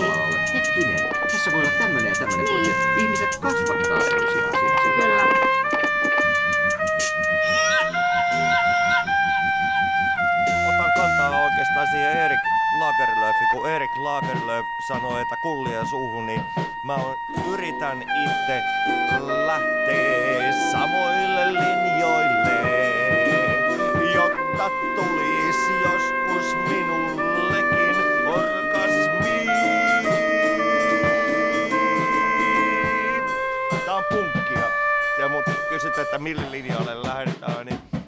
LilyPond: \new Staff \with { instrumentName = "trumpet" } { \time 4/4 \tempo 4 = 53 dis''4 d''4 c''4 ais'4 | c''4 d''4 dis''4 f''4 | g''4 f''4 g''4 a''4 | ais''1 |
g''4 dis''4 g''4 f''4 | dis''4 d''8 c''2~ c''8 | d''4 dis''4 f''8 dis''8 d''4 | c''2 d''2 | }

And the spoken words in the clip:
tolla lailla. Hetkinen, tässä voi olla tämmönen ja tämmönen Niin. pointti. Ihmiset kasvattaa toisiaan siinä sillä Kyllä. lailla. otan kantaa oikeastaan siihen Erik Lagerlöfiin, kun Erik Lagerlöf sanoi, että kullien suuhun, niin mä yritän itse lähteä samoille linjoille, jotta tulisi joskus minullekin orgasmi. Tää on punkkia. Ja mut kysytään, että mille linjalle lähdetään, niin